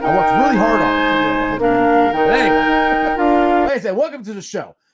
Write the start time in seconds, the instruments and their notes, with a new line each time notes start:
0.00 clarinet D#4, bassoon D#4, oboe A#4, flute G5
0.52 bassoon G#3, oboe C5, flute G#5
1.57 bassoon A#3, clarinet D4, oboe A#4, flute F5
2.12 bassoon D#3, clarinet D#4, flute G5
2.67 bassoon D#4
3.15 bassoon D4, clarinet F4, flute F5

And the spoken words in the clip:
I worked really hard on it. It took me like a whole minute to do it. But anyway, like I said, welcome to the show.